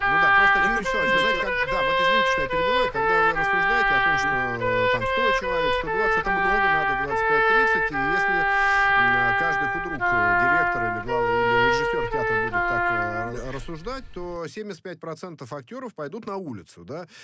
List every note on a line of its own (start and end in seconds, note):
0.00 0.81 G4
0.84 1.45 C5
1.45 1.66 B4
1.66 2.49 C5
2.49 2.91 B4
2.93 3.34 A4
3.34 4.59 G4
4.59 4.99 B4
4.99 5.41 C5
5.42 5.84 B4
5.86 6.24 A4
6.24 7.07 G4
7.08 7.91 A4
7.92 9.98 G4
9.98 11.03 F4
11.07 12.10 A#4
12.10 12.51 A4
12.51 13.34 F4